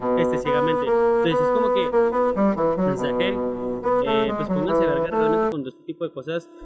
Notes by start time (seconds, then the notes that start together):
0.00 B2
0.44 B3
0.85 A#3
1.29 B3
1.91 A#3
2.11 B3
2.35 G3
2.55 E3
2.76 F#3
2.96 B2
3.82 B3
4.05 A3
4.26 G#3
4.48 F#3
4.66 E3
5.10 A3